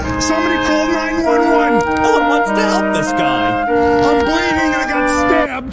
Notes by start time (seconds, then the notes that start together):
0.00 G#3 D#4 C5 G#5
1.22 A#3 D4 A#4 F5
1.83 D#3 D#4 G5
2.11 D4
2.18 F5
2.45 G3 D#4 D#5
3.05 G#3 C5 F5
3.65 A#3 D4 A#4
4.23 D#4 G5
4.30 D#4
4.56 C5
4.87 B3 D4 D5
5.15 F5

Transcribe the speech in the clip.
Somebody call 911. No one wants to help this guy. I'm bleeding. I got stabbed.